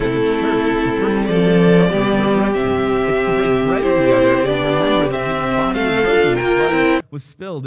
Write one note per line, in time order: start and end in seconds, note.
0.00 0.96 A3
0.00 1.89 C4
0.00 1.27 E4
0.00 1.25 A4
0.97 1.28 G3
1.25 1.92 F3
1.25 1.89 A4
1.25 2.53 D5
1.89 2.54 G3
1.89 2.53 B3
1.89 5.72 G4
2.53 3.82 C3
2.53 3.82 C4
2.53 3.81 E5
3.82 4.48 C4
3.82 4.46 E4
3.82 4.45 C5
4.45 5.11 B3
4.45 5.08 D4
4.45 5.09 D5
5.08 6.04 C4
5.08 5.73 C4
5.08 5.74 E5
5.73 6.05 A3
5.73 6.35 A4
5.73 6.35 F5
6.06 6.38 D4
6.06 6.70 F4
6.35 6.72 A#3
6.35 6.99 A#4
6.35 6.99 G5
6.70 7.00 C4
6.70 7.00 E4